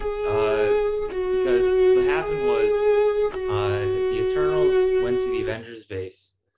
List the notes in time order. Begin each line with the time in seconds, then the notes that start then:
0.00 G#4
1.11 F#4
2.20 G#4
3.33 F#4